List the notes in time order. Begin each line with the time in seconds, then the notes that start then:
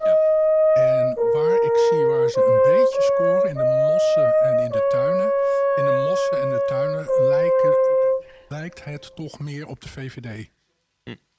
0.00 D#5
1.17 A#4
2.34 C5
2.92 C#5
3.55 D#5
4.70 C#5
7.06 C5